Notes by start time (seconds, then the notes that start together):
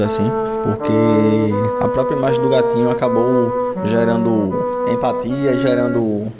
0.02 A3
0.78 D3
1.49 B3
2.26 A#3
3.00 B3
3.74 F#3
4.48 B3
5.28 C#4